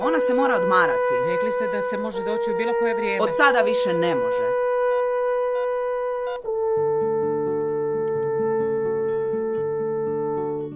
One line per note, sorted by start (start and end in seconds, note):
0.00 2.13 B4
2.13 3.20 A#4
3.20 6.41 B4
6.44 10.72 A4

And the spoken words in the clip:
ona se mora odmarati. Rekli ste da se može doći u bilo koje vrijeme. Od sada više ne može.